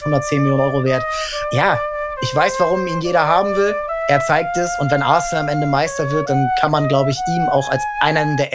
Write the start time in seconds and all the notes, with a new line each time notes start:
0.00 D5
0.85 D#5
1.31 D5
2.16 C5
3.03 D5
3.88 E5
4.31 F5
5.83 C#5
6.26 F#5
6.72 D#5
6.91 E5
7.14 F#5
7.57 G#5